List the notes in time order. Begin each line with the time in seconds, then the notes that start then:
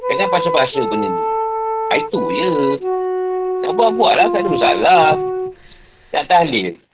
0.00 B4
0.71 A4
2.11 B4
2.78 F#4
4.15 F4
4.85 F#4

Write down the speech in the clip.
Jangan pasal-pasal benda ni. Ha, itu je. Nak buat-buat lah, tak ada masalah. Tak tahlil.